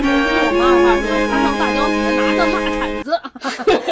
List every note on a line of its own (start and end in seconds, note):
0.00 0.49 A#3
0.00 0.25 C#4
0.00 1.03 C#5
0.00 0.53 G5
0.25 0.50 D#4
0.49 3.01 G#3
0.49 1.00 F4
0.49 3.03 G#5
1.04 1.29 D#4
1.04 1.27 C5
1.27 1.52 C#4
1.27 1.53 A#4
1.52 3.03 D#4
1.52 3.03 C5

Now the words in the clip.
用我妈的话说，穿上大胶鞋，拿着大铲子